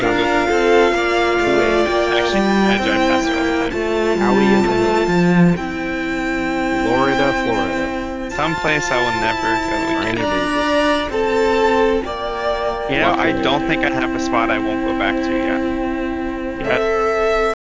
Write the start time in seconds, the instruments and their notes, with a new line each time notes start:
0.00 cello D4, viola F4, violin A#4 F5
0.47 cello C4, violin A4
0.92 cello A#3, violin D5
1.39 cello A3
1.84 cello A#3, violin G5
2.32 cello G3
2.78 cello C4, viola E4, violin C5
3.24 cello A#3
3.70 cello A3, viola F4, violin A5
4.17 cello G3
4.65 cello A3
5.07 cello F3
5.56 cello C4, viola E4, violin G5
8.29 cello F4, viola F4, violin A5
9.25 cello E4
10.15 cello D4, violin D5 A#5
11.09 cello C4, violin A4 A5
12.02 cello A#3, violin D5 G5
12.94 cello C4, viola E4, violin C5
16.64 viola A4, violin E5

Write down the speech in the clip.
Junction, Go- Two Egg, Actually, I drive past her all the time. Howey in the Hills, Florida, Florida, Someplace I will never go Rainy again. breezes. You know, I don't think I have a spot I won't go back to yet. Yeah.